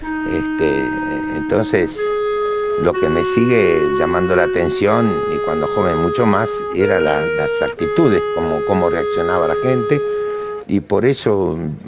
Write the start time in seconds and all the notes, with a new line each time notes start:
0.02 D#4
1.94 G#4
2.91 F#4
4.83 G#4
6.77 A#4
7.77 G#4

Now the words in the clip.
Este, entonces, lo que me sigue llamando la atención, y cuando joven mucho más, era las actitudes, cómo, cómo reaccionaba la gente, y por eso